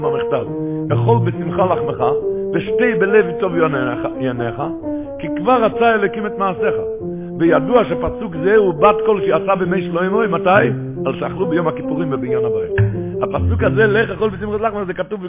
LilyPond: \new Staff \with { instrumentName = "tuba" } { \time 4/4 \tempo 4 = 137 ais4 dis4 ais,4 f4 | ais8 a8 g4 a4 ais4 | c'8 d'8 e'8 c'8 f'8 e'8 d'8 cis'8 | d'8 c'8 ais2 a4 |
f4 c'4 b4 c'8 b8 | a4 g4 f4 g4 | c4 f4 b4 c'4 | a4 g8 f8 g8 f,8 c4 | }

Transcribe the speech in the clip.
במכתב, אכול בשמחה לחמך, ושתי בלב טוב יענך, כי כבר רצה אלוקים את מעשיך. וידוע שפסוק זה הוא בת קול שיצא בימי שלוימוי, מתי? על שאכלו ביום הכיפורים בבניין הבית. הפסוק הזה, לך אכול בשמחת לחמך, זה כתוב